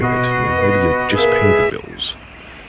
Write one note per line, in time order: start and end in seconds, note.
0.00 0.57 B2
0.00 1.13 F#4
0.00 1.70 B4
0.00 1.16 D#5
0.57 1.14 B3
1.13 1.41 A#3
1.13 1.70 G#4
1.13 1.70 E5
1.41 1.70 G#3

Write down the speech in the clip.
it. Maybe you just pay the bills.